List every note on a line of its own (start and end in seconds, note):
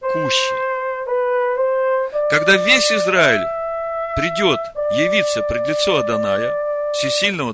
0.01 1.06 C5
1.06 1.56 B4
1.56 2.09 C5
2.12 3.15 D5
3.15 4.73 E5
4.75 7.34 D5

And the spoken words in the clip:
Кущей. Когда весь Израиль придет явиться пред лицо Аданая, всесильного